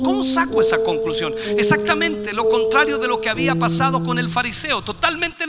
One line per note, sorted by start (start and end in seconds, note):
0.00 0.48 C4
0.51 1.44 A3
1.44 2.39 G#3
2.39 3.35 A3
3.35 4.30 E3